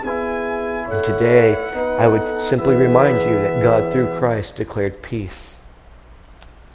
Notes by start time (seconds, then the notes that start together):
0.00 B3 G#4 G#5
0.07 E4
0.84 A3 C#5 F#5
1.73 B3 D#4 B4
2.18 A4
2.57 E3 B3 G#4 E5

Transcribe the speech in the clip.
And today, I would simply remind you that God, through Christ, declared peace.